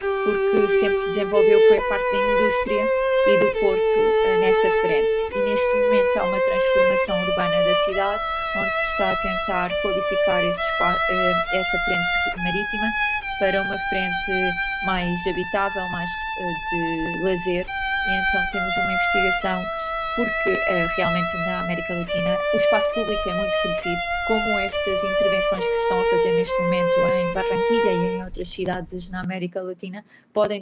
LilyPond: \new Staff \with { instrumentName = "violin" } { \time 4/4 \tempo 4 = 68 g'4. a'8 b'4 c''4 | a'2 b'4 c''4 | d''4 e''2 d''4 | e''4 f''4 gis''4 g''4~ |
g''4 a''2. | g''4 f''4 e''2~ | e''4 d''4 dis''4 f''4 | d''4 ais'4 c''4 ais'4 | }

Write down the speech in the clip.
porque sempre desenvolveu foi a parte da indústria e do Porto uh, nessa frente. E neste momento há uma transformação urbana da cidade, onde se está a tentar qualificar uh, essa frente marítima para uma frente mais habitável, mais de lazer. E então temos uma investigação, porque realmente na América Latina o espaço público é muito reduzido como estas intervenções que se estão a fazer neste momento em Barranquilla e em outras cidades na América Latina podem